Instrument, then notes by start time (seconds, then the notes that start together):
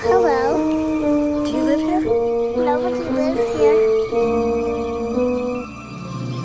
tuba
0.03 A#3
0.53 D#4
1.01 D4
1.52 D#4
2.04 A#3
2.53 B3
3.08 C4
3.35 A#3
3.57 A3
4.11 A#3
5.14 B3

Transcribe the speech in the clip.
Hello. Do you live here? Nobody lives here.